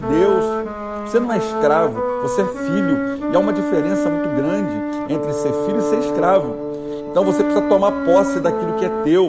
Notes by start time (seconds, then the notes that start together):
0.01 A3
0.64 G#3
1.26 A3
1.94 B3
2.53 C#4
3.19 D4
5.09 D3
7.18 D4
7.82 C#4
8.43 A3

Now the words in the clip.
Deus. Você não é escravo, você é filho. E há uma diferença muito grande entre ser filho e ser escravo. Então você precisa tomar posse daquilo que é teu.